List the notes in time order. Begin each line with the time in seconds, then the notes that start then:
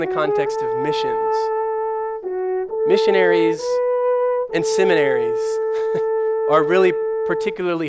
0.02 F#4
0.22 G#4
0.44 A4
2.23 F#4
2.69 A4
3.58 B4
4.49 A4